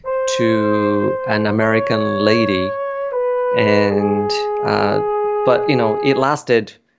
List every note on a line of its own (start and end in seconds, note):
0.04 1.59 C5
1.59 3.12 C#5
3.12 3.90 B4
3.90 6.22 G#4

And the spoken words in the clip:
to an American lady, and uh, but you know it lasted